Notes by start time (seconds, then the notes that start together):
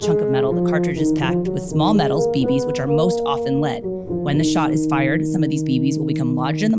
0.01 G#3
0.49 F3
0.95 D#3
1.22 F3
1.44 F#3
1.71 D#3
1.93 G#3
2.16 A#3
2.43 B3
2.86 A#3
3.82 F#3
4.09 F3
4.34 D#3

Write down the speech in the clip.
chunk of metal, the cartridge is packed with small metals, BBs, which are most often lead. When the shot is fired, some of these BBs will become lodged in the